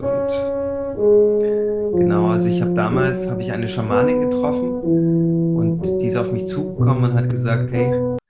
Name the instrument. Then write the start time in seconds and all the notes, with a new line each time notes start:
tuba
0.01 C#4
0.97 G#3
1.92 F3
2.93 F#3
3.88 B3
4.83 E3
5.81 F#3
6.78 B2
7.74 B3